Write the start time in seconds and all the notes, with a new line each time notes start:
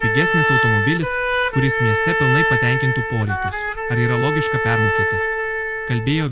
0.00 A4
1.02 B4
1.51 A4
3.27 F#4
3.51 G#4
3.75 A4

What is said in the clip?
pigesnis automobilis, kuris mieste pilnai patenkintų poreikius. Ar yra logiška permokėti? Kalbėjo